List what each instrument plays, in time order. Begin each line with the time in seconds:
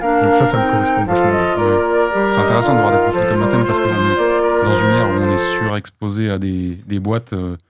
0.00 bassoon A#3, clarinet D4, oboe A#4, flute F5
0.49 bassoon C4, flute G5
0.57 clarinet D#4
1.06 bassoon F3, clarinet F4, oboe A4, flute F5
1.31 flute D#5
1.56 bassoon A#3, oboe A#4, flute D5
2.11 bassoon G3, clarinet G4
2.36 flute D#5
2.58 bassoon D3, clarinet F4, flute F5
2.88 bassoon D#3
3.11 bassoon F3, oboe A4, flute C5
3.38 bassoon G3, oboe A#4
3.64 bassoon A3, oboe C5
3.88 bassoon F3
4.16 bassoon A#3, flute D5
4.42 oboe A#4
4.67 bassoon F3, flute C5
5.22 oboe A4